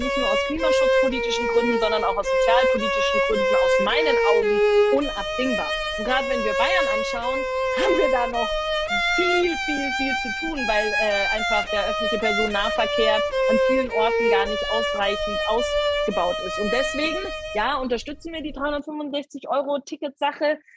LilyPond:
\new Staff \with { instrumentName = "violin" } { \time 4/4 \tempo 4 = 108 cis''4 c''4 ais'2 | c''4 cis''4 c''4 ais'4 | gis'4 dis''2 cis''4~ | cis''4 c''2 dis''4 |
f''4 g''2 gis''4 | g''8 f''8 dis''4 f''8 dis''8 d''4 | c''4 ais'4 d''4 dis''4 | d''4 dis''2. | }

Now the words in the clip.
nicht nur aus klimaschutzpolitischen Gründen, sondern auch aus sozialpolitischen Gründen aus meinen Augen unabdingbar. Und gerade wenn wir Bayern anschauen, haben wir da noch viel, viel, viel zu tun, weil äh, einfach der öffentliche Personennahverkehr an vielen Orten gar nicht ausreichend ausgebaut ist. Und deswegen, ja, unterstützen wir die 365 Euro Ticketsache.